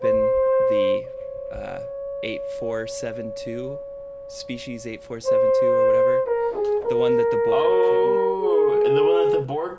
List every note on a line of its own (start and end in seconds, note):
0.00 1.03 C5
1.03 5.24 C#5
5.24 6.27 C5
6.27 6.53 A#4
6.55 6.81 G#4
6.84 8.38 A#4
8.38 9.44 G#4